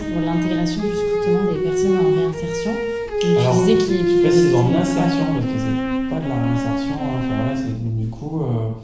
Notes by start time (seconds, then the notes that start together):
0.00 D#4
0.78 G#4
1.54 F#4
2.33 A#4
3.09 G#4
3.49 F#4
3.87 F4
4.65 C#4
5.41 C4
6.22 C#4
6.97 C4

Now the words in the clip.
pour l'intégration justement des personnes en réinsertion? Tu Alors, disais qui je précise en insertion parce que c'est pas de la réinsertion hein. enfin voilà c'est du coup